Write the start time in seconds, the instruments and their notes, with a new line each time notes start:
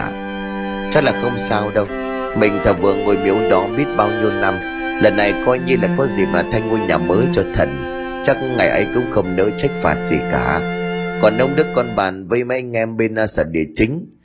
0.00 cello G3, viola D4, violin B4 G5
1.85 viola C4, cello C4, violin G4 E5
2.33 cello A#3
2.77 cello A3, violin A4 F5
3.22 viola F4
3.67 cello A#3, violin D5 G5
4.59 cello C4, viola E4, violin C5
5.52 cello F3, viola F4, violin A5
6.00 cello G3
6.44 cello A3
6.90 cello F3
7.39 cello C4, violin G5
8.31 cello C3, viola E4
9.21 cello F3, viola A4, violin F5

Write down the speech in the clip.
À. Chắc là không sao đâu. Mình thờ vừa ngôi miếu đó biết bao nhiêu năm. Lần này coi như là có dịp mà thay ngôi nhà mới cho thần. Chắc ngày ấy cũng không nỡ trách phạt gì cả. Còn ông Đức con bàn với mấy anh em bên à, sở địa chính.